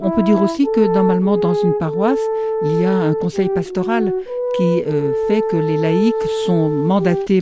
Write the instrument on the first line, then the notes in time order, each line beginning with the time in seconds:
horn
0.00 E4
0.63 A4
1.21 G#4
1.83 A4
3.33 G4
3.64 F#4
4.26 B4
4.84 A4
6.97 G4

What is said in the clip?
On, peut dire aussi que normalement, dans une paroisse, il y a un conseil pastoral qui euh, fait que les laïcs sont mandatés